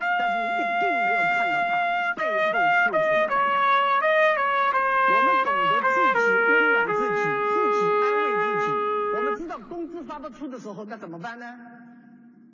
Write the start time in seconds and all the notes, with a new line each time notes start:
0.00 F5
2.18 D#5
2.53 F5
2.92 D#5
3.29 C#5
4.01 D#5
4.36 C#5
4.73 C5
5.44 C#5
5.82 C5
6.14 A#4
6.87 G#4